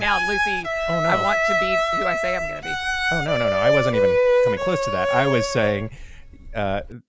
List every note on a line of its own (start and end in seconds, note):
0.00 0.64 G#5
0.64 2.61 E5
2.61 3.27 F#5
3.27 3.93 D5
3.93 4.56 B4
4.56 5.88 C#5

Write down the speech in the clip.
now, Lucy. oh no, I want to be who I say I'm going to be. oh no, no, no. I wasn't even coming close to that. I was saying, uh,